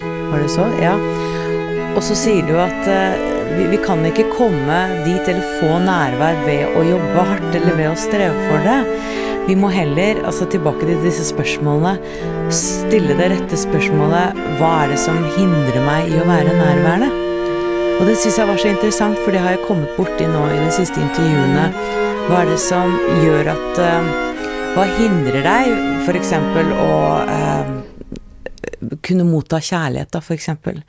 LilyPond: <<
  \new Staff \with { instrumentName = "violin" } { \time 4/4 \tempo 4 = 69 b'2 e''2~ | e''4 fis''2. | e''8 fis''16 g''16 e''2 d''4~ | d''1~ |
d''8 f''4 d''4 c''4 d''8~ | d''2. dis''8 f''8 | fis''4 f''8 dis''8 cis''4 dis''8 f''8 | fis''4 f''4 dis''2 | }
  \new Staff \with { instrumentName = "violin" } { \time 4/4 gis'2. a'4~ | a'2. b'4~ | b'8 g'8 a'4. g'8 fis'4~ | fis'2 g'8 a'4 g'8~ |
g'8 f'4. ais'8 a'4 ais'8~ | ais'2. gis'4 | ais'4 b'4 ais'8 gis'8 fis'4 | gis'2 ais'4 gis'4 | }
  \new Staff \with { instrumentName = "viola" } { \time 4/4 e'2 b4 cis'8 d'8 | e'8 cis'8 d'2.~ | d'2 cis'4 a4~ | a2~ a8 d'8 c'8 ais8~ |
ais8 c'4 d'8 dis'8 f'4.~ | f'2. dis'4 | cis'4 gis'8 fis'8 f'4 dis'4~ | dis'4 cis'2 c'4 | }
  \new Staff \with { instrumentName = "cello" } { \time 4/4 e2. a8 b8 | cis'8 a8 d'4. cis'8 b8 a8 | g8 e8 a8 g8 a4 d4~ | d2 e8 fis4 g8~ |
g8 a4 ais4 f4 ais8~ | ais2. b4 | ais8 fis8 gis4 ais4 b4 | c'4 cis'4 g4 gis4 | }
>>